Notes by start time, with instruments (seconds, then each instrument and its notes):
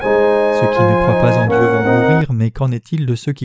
0.00 tuba G#3, trombone D#4, horn C5, trumpet G#5
0.74 tuba F3, trombone F4
1.11 trombone D#4
1.46 tuba A#3, trombone C#4, horn A#4, trumpet F#5
1.84 tuba C4, trombone D#4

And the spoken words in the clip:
Ceux qui ne croient pas en Dieu vont mourir, mais qu'en est-il de ceux qui